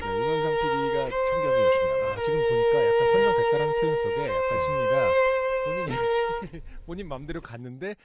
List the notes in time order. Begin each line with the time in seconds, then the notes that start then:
0.00 A#4
1.10 C5
2.15 A#4
4.27 C5
5.89 A#4